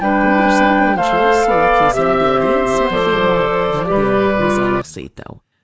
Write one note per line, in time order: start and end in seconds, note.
0.00 0.97 G3
0.00 0.98 D4
0.00 0.96 B4
0.00 0.97 G5
0.96 1.45 A3
0.96 1.93 A4
0.96 1.44 C5
0.96 1.92 F5
1.45 1.94 B3
1.45 1.94 D5
1.92 2.89 C4
1.92 2.90 G4
1.92 2.89 E5
1.92 2.40 E5
2.40 3.85 C5
2.89 3.86 F3
2.89 3.85 A4
2.89 4.81 D5
3.85 4.81 G3
3.85 4.33 G4
3.85 4.81 B4
4.38 4.81 F4